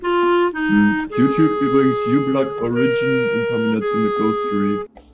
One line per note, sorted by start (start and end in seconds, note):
0.01 0.52 F4
0.52 1.06 D#4
1.09 2.71 G#4
2.72 3.78 A#4
3.78 4.86 G#4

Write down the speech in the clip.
Hm, YouTube übrigens uBlock Origin in Kombination mit Ghostery.